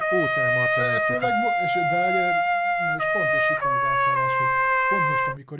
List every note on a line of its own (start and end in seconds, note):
0.00 1.19 D#5
1.20 2.99 F5
2.99 3.58 D#5
3.60 4.15 C#5
4.15 5.34 C5